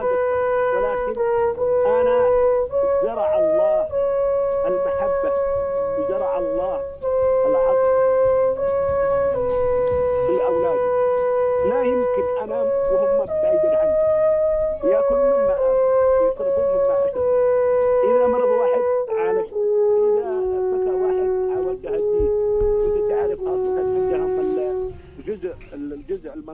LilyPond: \new Staff \with { instrumentName = "horn" } { \time 4/4 \tempo 4 = 77 b'4. ais'8 b'4. cis''8 | dis''4 cis''2.~ | cis''4 c''2 cis''4 | b'1 |
cis''4 dis''2 cis''4 | c''4 cis''4 b'2~ | b'8 a'8 gis'4 fis'2 | gis'2 fis'2 | }